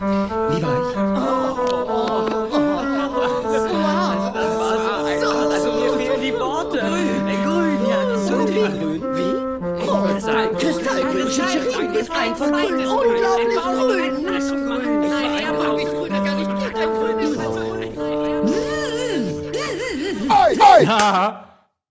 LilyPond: \new Staff \with { instrumentName = "bassoon" } { \time 4/4 \tempo 4 = 97 g8 a8 b8 g8 c'8 b8 a4 | d'8 cis'8 b8 a8 g4 a4 | d2. g4~ | g2~ g8 c'4 f8 |
g8 a8 f8 c'4. f'8 e'8 | d'8 c'8 ais4 c'4 cis'4 | d'4 d4 g4 a4 | a,4 d2. | }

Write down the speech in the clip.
Wie war ich? Also mir fehlen die Worte. Grün, äh, grün ja. So wie grün? Wie? Oh, Kristallgrün. Chichirin ist einfach grün. Unglaublich grün. Flaschengrün. Es war ein Grün, wie es grüner gar nicht geht. Ein grünes Haha.